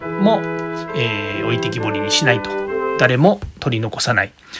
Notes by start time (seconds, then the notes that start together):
0.00 E3 E4 G#4 B4
0.86 A3 A4 C5
1.33 E3 G4
1.76 F#3 D4 A4
2.21 G3 G4 B4
2.67 A3 C4 C5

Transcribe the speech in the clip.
も、え置いてきぼりにしないと誰も取り残さない